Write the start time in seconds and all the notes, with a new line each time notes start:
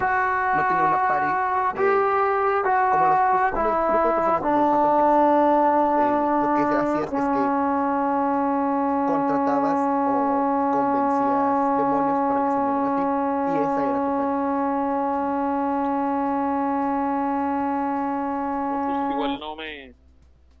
0.00 F#4
1.76 G4
2.64 F#4
3.55 E4
4.41 D4
7.07 C#4